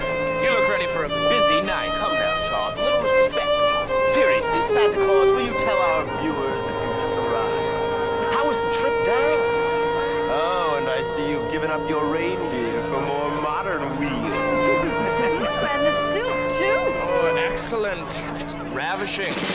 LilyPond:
\new Staff \with { instrumentName = "violin" } { \time 4/4 \tempo 4 = 109 c''2 d''4 dis''4~ | dis''4 d''8 c''8 d''4 c''4 | ais'8 gis'8 g'4 c''4 ais'4~ | ais'1~ |
ais'1~ | ais'1~ | ais'2 c''4 ais'4 | d''4. c''4. b'4 | }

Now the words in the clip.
you look ready for a busy night. Come now, Charles, a little respect. Seriously, Santa Claus, will you tell our viewers if you just arrived? How was the trip down? Oh, and I see you've given up your reindeer for more modern wheels. Mm, and the soup, too. Oh, excellent. Just ravishing.